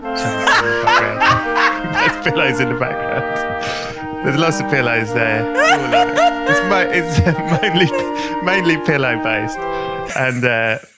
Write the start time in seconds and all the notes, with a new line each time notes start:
0.00 A3 C4 C5 F5
0.30 D#5
0.57 A#3 F4 A#4 D5
0.85 B3 G#4
1.10 C4 D#4 G4 D#5
1.40 A#3 F5
1.68 G#3 C5
2.23 A#3 D4 A#4
2.52 F4
2.80 D#3 A#3 G4 D#5
3.94 D#4 A#4 G5
4.21 F3
4.49 G3
4.78 G#3
5.06 A#3 D4 F5
7.31 D#4 G5
7.83 D4 F4 A#5
8.14 D#4
8.45 F4
8.70 G#5
9.01 D#4 G5
9.52 E3 G4 C5